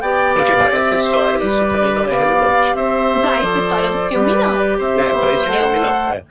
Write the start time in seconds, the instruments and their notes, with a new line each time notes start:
0.00 bassoon B3, clarinet G4, oboe D5, flute G5
0.37 flute F5
0.71 bassoon C4, flute E5
1.04 oboe C5
1.39 bassoon G3, oboe B4, flute D5
2.08 bassoon B3, oboe D5, flute F5
2.74 bassoon C4, oboe C5, flute E5
3.41 bassoon F3, clarinet A4, flute D5
4.12 bassoon G3, clarinet G4, oboe B4
4.77 bassoon C4, oboe C5, flute E5
5.12 bassoon B3
5.45 bassoon A3, clarinet A4, flute F#5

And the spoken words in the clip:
Porque É. pra essa história isso também não é relevante. Pra essa história do filme, não. É, Exato. pra esse Entendeu? filme não. É.